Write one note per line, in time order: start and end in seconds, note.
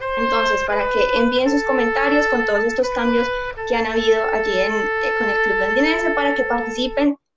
0.00 0.70 C5
0.70 1.40 B4
1.45 2.82 A4
2.82 3.53 B4
3.56 7.07 A4